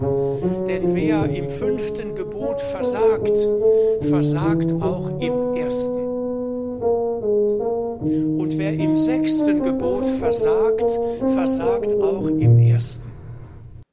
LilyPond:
\new Staff \with { instrumentName = "tuba" } { \time 4/4 \tempo 4 = 150 cis4 fis4 f8 dis8 cis4 | gis2 cis'4 b8 a8 | gis4 a4 d4 e4 | fis4 b2.~ |
b4 ais4 gis4 ais4 | dis2 dis'4. d'8 | c'8 b8 c'8 ais8 a4 ais4 | c'4 ais8 gis8 g8 dis8 ais,4 | }